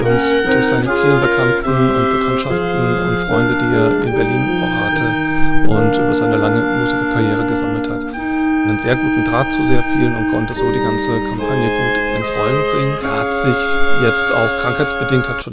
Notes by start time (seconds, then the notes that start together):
0.00 A#3 C#4 A#4 F#5
0.42 C4 D#4
0.84 C#4 F4 G#4 F5
1.23 A#4
1.62 C4 G4 C5 E5
2.46 F3 G#4 F5
3.27 A#3 D4 A#4
3.71 G#3
4.05 G3 D#4 G5
4.47 F3
4.92 D#3
5.70 A#3 D4 F5
8.12 D#4 G5
10.55 G3 A#5
11.38 G#3 C5 G#5
12.21 G#4 D#5
13.01 C#4 C#5 F5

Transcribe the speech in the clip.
ähm, durch seine vielen Bekannten und Bekanntschaften und Freunde, die er in Berlin auch hatte und über seine lange Musikerkarriere gesammelt hat, einen sehr guten Draht zu sehr vielen und konnte so die ganze Kampagne gut ins Rollen bringen. Er hat sich jetzt auch krankheitsbedingt halt schon